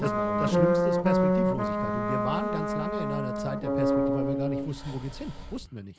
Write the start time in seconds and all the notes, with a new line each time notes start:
0.00 G#3
0.50 F3
1.03 F#3
1.56 G#3
3.61 C#3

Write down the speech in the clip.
Das wir nicht, das? Schlimmste ist Perspektivlosigkeit. Und wir waren ganz lange in einer Zeit der Perspektive, weil wir gar nicht wussten, wo geht's hin. Wussten wir nicht.